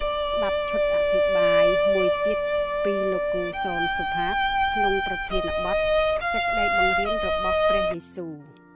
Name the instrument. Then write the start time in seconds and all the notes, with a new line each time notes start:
violin
0.00 D5
3.53 G5
5.30 D#5
6.20 F5
7.05 D#5